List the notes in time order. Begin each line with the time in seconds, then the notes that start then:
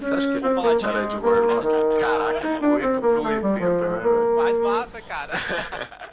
0.00 C#4
0.42 C4
0.61 A#3
0.81 G#3
1.21 A#3
1.61 D#3
2.42 D#4
2.60 D4
2.81 C4
3.01 A#3
3.23 A3
3.41 G3
3.59 F3
4.02 A#3